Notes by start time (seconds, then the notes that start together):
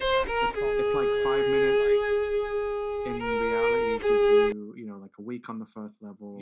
0.00 C5
0.27 A#4
0.54 G#4
3.19 A#4
4.02 G#4